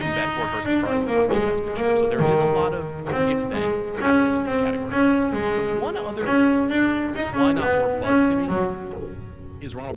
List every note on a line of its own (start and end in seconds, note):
0.00 0.65 D#4
0.65 0.85 D4
0.85 1.07 C4
1.07 1.29 A#3
1.32 1.76 G#3
1.76 2.19 A#3
2.19 3.09 D#3
3.11 3.53 C4
3.53 3.98 G#3
4.00 4.45 C#4
4.45 4.90 C4
4.91 5.32 C#4
5.32 6.22 G#3
6.26 6.69 C#4
6.69 7.14 D4
7.15 7.33 D#4
7.33 7.55 C#4
7.60 8.03 B3
8.03 8.48 C#4
8.48 8.93 F#3